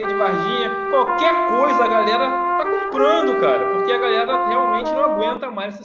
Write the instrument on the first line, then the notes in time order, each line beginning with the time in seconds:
trombone
0.02 G4
1.06 F4
2.64 G4
2.96 G#4
3.20 G4
4.30 F4
4.82 D#4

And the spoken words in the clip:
de Varginha. Qualquer coisa a galera tá comprando, cara, porque a galera realmente não aguenta mais essa